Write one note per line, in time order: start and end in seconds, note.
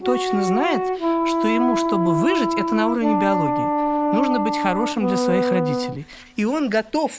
0.00 0.96 F#4
0.96 2.96 E4
2.97 4.96 D4
4.96 5.96 B3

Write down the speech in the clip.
точно знает, что ему, чтобы выжить, это на уровне биологии нужно быть хорошим для своих родителей. И он готов